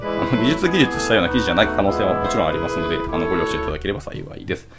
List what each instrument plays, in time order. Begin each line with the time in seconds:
0.00 bassoon E3, saxophone G#3, clarinet E4, oboe B4
0.31 bassoon F#3, saxophone A3
0.61 bassoon G#3, saxophone B3, oboe G#4
0.90 bassoon A3
1.23 bassoon B3, clarinet D#4, oboe F#4
1.54 bassoon B2, saxophone A3
1.83 bassoon E3, saxophone G#3, clarinet B3, oboe E4
2.47 saxophone E4, clarinet G#4, oboe B4
3.10 bassoon A3, clarinet A4, oboe C#5